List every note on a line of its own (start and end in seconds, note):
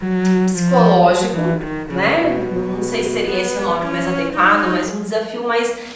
0.01 0.54 F#3
0.54 1.08 F3
1.10 1.34 F#3
1.34 1.61 E3
1.62 1.89 D#3
1.89 2.16 C#3
2.19 3.27 B2
3.27 3.81 B3
3.82 4.33 C#4
4.33 4.87 D#4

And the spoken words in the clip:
psicológico, né? Não sei se seria esse o nome mais adequado, mas um desafio mais